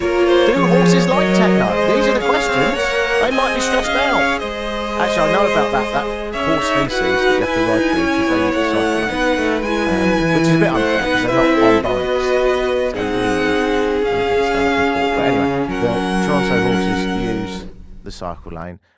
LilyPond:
<<
  \new Staff \with { instrumentName = "violin" } { \time 4/4 \tempo 4 = 109 cis''2 dis''2 | f''4 fis''4 gis''8 fis''8 f''4 | dis''2.~ dis''8 e''8~ | e''8 fis''4 gis''2 fis''8~ |
fis''4. gis''2 fis''8~ | fis''8 e''4 dis''2 fis''8~ | fis''4. f''2~ f''8~ | f''8 fis''2.~ fis''8 | }
  \new Staff \with { instrumentName = "violin" } { \time 4/4 ais'8 c''8 cis''2 c''4 | cis''2 dis''4. cis''8 | c''2.~ c''8 cis''8~ | cis''8 b'2 cis''4.~ |
cis''8 b'2. c''8 | b'4 a'8 b'2 gis'8~ | gis'1~ | gis'8 ais'2.~ ais'8 | }
  \new Staff \with { instrumentName = "viola" } { \time 4/4 f'4 gis'4 ais'4 gis'4~ | gis'4 ais'4 gis'2~ | gis'1~ | gis'8 fis'4 e'2~ e'8~ |
e'8 dis'4 e'2~ e'8 | dis'8 e'4 fis'2 dis'8~ | dis'4. cis'2~ cis'8~ | cis'1 | }
  \new Staff \with { instrumentName = "cello" } { \time 4/4 ais4 f4 fis4 gis4 | cis'8 c'8 ais4 c'4 cis'4 | gis2.~ gis8 cis'8 | dis'8 e'8 dis'8 e'8 dis'8 cis'8 b8 a8~ |
a8 b8 a8 gis8 fis8 e4 a8 | b8 c'4 b2 c'8~ | c'4. cis'2 cis8~ | cis8 fis2.~ fis8 | }
>>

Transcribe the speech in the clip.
Do horses like techno? These are the questions. They might be stressed out. Actually, I know about that that horse feces that you have to ride through because they use the cycle lane, um, which is a bit unfair because they're not on bikes. So really, don't know if it would stand up in court. But anyway, the Toronto horses use the cycle lane.